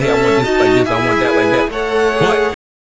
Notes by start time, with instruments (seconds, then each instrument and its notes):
0.00 cello C#4, viola A4, violin E5 A5
0.43 cello D#4, viola F#4, violin D#5
0.85 cello E4, viola G#4, violin E5 G#5
1.27 violin B4
1.68 cello A3, viola A4, violin C#5 F#5
2.15 viola G#4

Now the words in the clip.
Hey, I want this like this, I want that like that. But